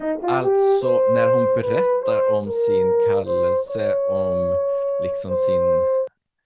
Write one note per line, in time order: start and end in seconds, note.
0.00 0.20 D#4
0.22 0.42 F4
0.42 0.81 G4
0.81 1.61 C5
1.61 2.02 B4
2.02 2.43 C5
2.46 3.25 A#4
3.25 3.66 C5
3.66 5.27 C#5
5.27 6.07 C5